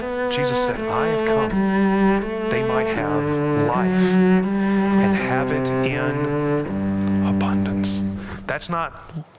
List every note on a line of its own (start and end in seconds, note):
0.00 0.74 B3
0.76 1.50 A3
1.51 2.22 G3
2.22 2.96 A3
2.98 3.72 D3
3.73 4.43 F#3
4.43 5.17 G3
5.18 5.91 C3
5.91 6.65 D3
6.68 8.16 G2